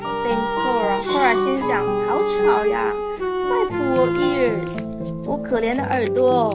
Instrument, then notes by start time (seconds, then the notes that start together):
violin
0.00 A#4
1.04 F#4
1.61 G#4
3.19 F#4
3.71 F4